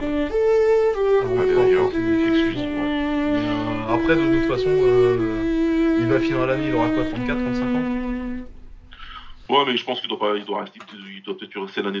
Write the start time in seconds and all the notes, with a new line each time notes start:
0.00 D4
0.30 A4
0.94 G4
1.25 F#4
1.92 E4
2.55 D4
3.88 E4
4.54 F#4
5.17 E4
6.49 D#4
7.15 B3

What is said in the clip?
Euh, avant de pouvoir passer effectivement. Ouais. Mais euh, après, de toute façon, euh, il va finir l'année, il aura quoi 34, 35 ans? Ouais, mais je pense qu'il doit pas, il doit rester, il doit peut-être rester l'année